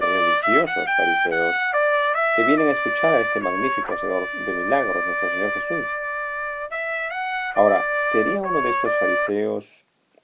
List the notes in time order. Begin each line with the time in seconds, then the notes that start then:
0.00 D5
0.42 E5
0.66 F#5
0.86 G5
1.30 F#5
1.73 D5
2.14 E5
2.57 D5
3.41 C#5
3.90 D5
6.71 E5
7.10 F#5
7.55 D5
8.43 C#5
8.85 D5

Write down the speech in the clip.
religiosos fariseos que vienen a escuchar a este magnífico hacedor de milagros, nuestro Señor Jesús. Ahora, ¿sería uno de estos fariseos